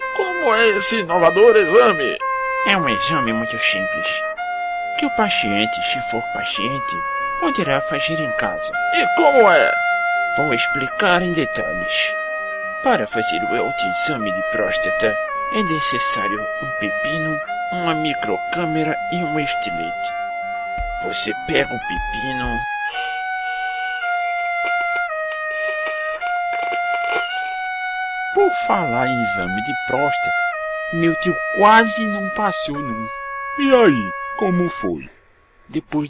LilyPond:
\new Staff \with { instrumentName = "trumpet" } { \time 4/4 \tempo 4 = 55 c''4 dis''4 c''8 cis''8 dis''4 | f''2 cis''4 dis''4 | f''2 dis''2 | f''4 dis''4 cis''4 dis''4 |
f''2.~ f''8 fis''8 | gis''4 fis''4 f''4 dis''4 | f''4 fis''4 f''4 fis''8 f''8 | dis''2 cis''2 | }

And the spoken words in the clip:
como é esse inovador exame? É um exame muito simples, que o paciente, se for paciente, poderá fazer em casa. E como é? Vou explicar em detalhes. Para fazer o autoexame de próstata, é necessário um pepino, uma microcâmera e um estilete. Você pega o pepino, Por falar em exame de próstata, meu tio quase não passou num. E aí, como foi? Depois